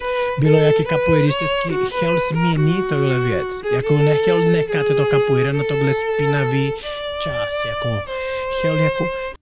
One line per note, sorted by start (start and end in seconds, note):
0.00 0.40 B4
0.44 0.85 A4
0.85 1.27 B4
1.27 1.69 C#5
1.69 1.91 F#4
1.91 2.33 B4
2.34 2.55 A#4
2.56 3.62 F#4
3.62 3.82 G#4
3.82 4.67 A4
4.67 5.52 G#4
5.52 6.79 A4
6.82 8.06 D5
8.06 9.34 C5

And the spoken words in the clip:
bylo, jak kapoeiristicky chtěl změnit tohle věc. Jako nechtěl nechat to kapoeira na tohle spinavý čas. Jako chtěl jako